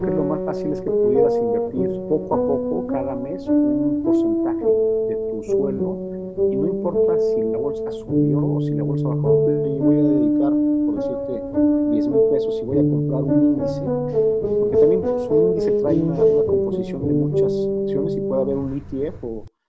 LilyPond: \new Staff \with { instrumentName = "tuba" } { \time 4/4 \tempo 4 = 104 fis4. gis8 ais4 fis4 | b4 cis'4 d'4 e'4 | a4. g8 fis4 g4 | a2 d2 |
a4 d'2 cis'4 | d'4 a4 d4 d'8 cis'8 | b8 a8 gis8 a8 b8 a8 gis8 e8 | a8 g8 fis8 d8 g2 | }